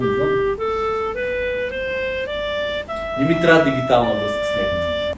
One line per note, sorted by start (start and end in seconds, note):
0.00 0.57 G4
0.57 1.14 A4
1.14 1.70 B4
1.70 2.26 C5
2.26 2.84 D5
2.87 4.00 E5
4.00 5.13 D5